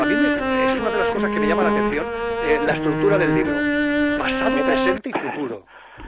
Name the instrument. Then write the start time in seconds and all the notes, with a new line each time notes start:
cello
0.00 D4
0.39 C4
0.77 A#3
1.15 G#3
1.93 A#3
2.70 D#3
3.45 D4
4.20 C4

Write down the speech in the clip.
A mí me, es una de las cosas que me llama la atención, eh, la estructura del libro. Pasado, Mira. presente y futuro.